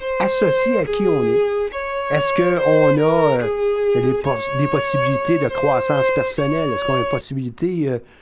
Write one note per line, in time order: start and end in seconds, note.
0.00 0.85 C5
0.86 1.70 G#4
1.71 2.56 C#5
2.56 2.97 C5
2.97 3.39 A#4
3.41 4.24 G#4
4.24 5.49 C#5
5.49 6.33 C5
6.36 7.21 C#5